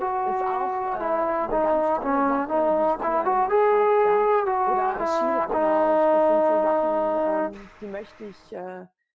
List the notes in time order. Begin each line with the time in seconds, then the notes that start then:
0.00 F#4
0.99 E4
1.51 D#4
2.01 C#4
2.48 D#4
3.02 E4
3.25 F#4
3.49 G#4
4.45 F#4
4.99 E4
5.52 D#4